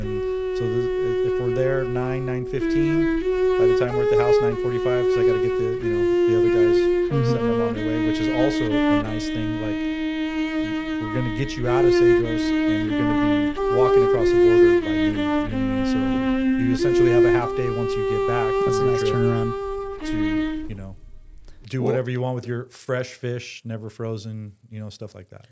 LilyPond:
\new Staff \with { instrumentName = "viola" } { \time 4/4 \tempo 4 = 93 fis'1 | e'4 fis'4 gis'4 fis'4~ | fis'4 f'2 ais4 | dis'4. d'8 dis'2~ |
dis'2 f'4 dis'4 | d'4 g'4 f'4 dis'8 d'8 | c'2 f'4 g'4~ | g'2. dis'4 | }